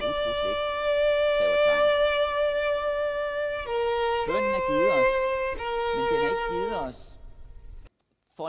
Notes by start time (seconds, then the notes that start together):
0.00 D5
3.65 A#4
4.27 C5
5.58 A#4